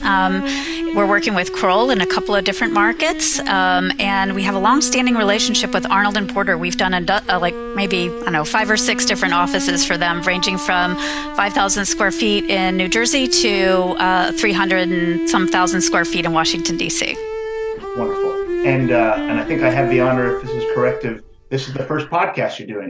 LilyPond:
\new Staff \with { instrumentName = "viola" } { \time 4/4 \tempo 4 = 91 cis'4 e'4 fis'2 | e'8 dis'8 cis'4 b2~ | b2. ais4~ | ais4 b4 cis'4 d'4~ |
d'2 e'2 | f'4 e'2.~ | e'2 a'4 g'4 | f'8 e'8 d'8 e'8 f'8 g'8 a'4 | }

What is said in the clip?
Um, we're working with Kroll in a couple of different markets, um, and we have a long-standing relationship with Arnold and Porter. We've done a, a, like maybe I don't know five or six different offices for them, ranging from five thousand square feet in New Jersey to uh, three hundred and some thousand square feet in Washington D.C. Wonderful and uh, and I think I have the honor, if this is correct, of this is the first podcast you're doing.